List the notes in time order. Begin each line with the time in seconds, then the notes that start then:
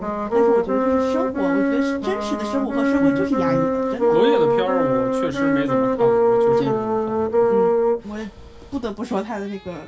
0.00 G#3
0.29 A#3
0.67 C4
1.33 C#4
2.02 G#3
2.67 C#4
3.30 C4
3.99 A#3
4.65 C4
5.33 C#4
5.66 C4
5.97 A#3
6.63 A3
7.31 A#3